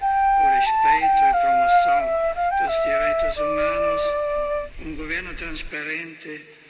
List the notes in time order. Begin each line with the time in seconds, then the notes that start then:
0.00 G5
0.65 A5
1.01 G5
1.33 F5
2.00 E5
2.35 F5
2.50 G5
2.67 E5
3.35 D5